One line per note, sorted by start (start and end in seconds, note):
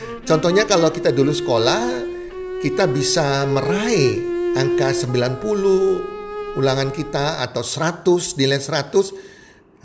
0.00 0.23 A#3
0.24 0.47 C4
0.48 0.69 D4
0.69 0.91 D#4
0.91 2.30 F4
2.31 3.23 F#4
3.24 3.91 G#4
3.91 4.13 F#4
4.13 5.05 F4
5.07 7.38 G#4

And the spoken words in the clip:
Contohnya kalau kita dulu sekolah, kita bisa meraih angka 90 ulangan kita atau 100 nilai 100.